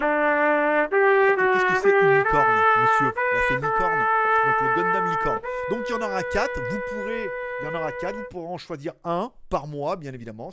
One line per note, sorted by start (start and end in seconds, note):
0.00 0.89 D4
0.91 1.36 G4
1.37 1.82 F#4
1.83 2.24 G4
2.24 3.14 A4
3.16 3.61 B4
3.62 5.42 A4
5.43 8.33 B4